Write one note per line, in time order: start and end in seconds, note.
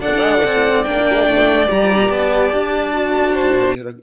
0.00 0.42 D4
0.00 0.85 A4
0.00 3.33 D5
0.00 0.83 F#5
0.45 0.85 C4
0.84 1.25 A#3
0.84 1.67 D4
0.84 1.67 G5
1.25 1.67 A3
1.67 2.09 G3
1.67 2.92 G4
1.67 2.10 A#5
2.09 2.51 B3
2.09 3.75 A5
2.52 3.75 D4
2.93 3.75 F#4
3.33 3.75 C5